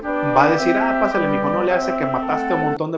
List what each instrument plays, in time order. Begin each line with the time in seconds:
0.00 bassoon B3, clarinet D4, oboe G4, flute D5
0.57 clarinet C4, bassoon C4, flute E5
1.12 clarinet G3, bassoon B3, flute D5
1.67 clarinet C4, bassoon C4, flute E5
2.21 bassoon A3, oboe A4, flute F#5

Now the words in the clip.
Va a decir, ah, pásale, mijo, no le hace que mataste a un montón de